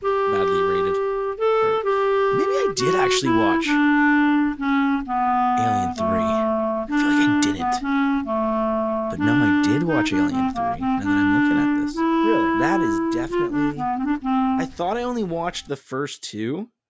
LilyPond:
\new Staff \with { instrumentName = "clarinet" } { \time 4/4 \tempo 4 = 131 g'2. a'4 | g'2 fis'4 e'4 | d'2 cis'4 b4~ | b4 a2 d'4~ |
d'8 b8 cis'4 a2 | d'4. dis'8 d'8 c'8 ais8 c'8 | d'2 e'2~ | e'4 f'8 d'8 b8 c'16 d'16 c'4 | }